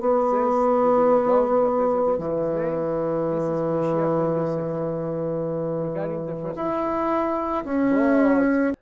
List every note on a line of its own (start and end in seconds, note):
0.00 2.18 B3
2.18 6.54 E3
6.55 7.64 E4
7.64 8.73 C#4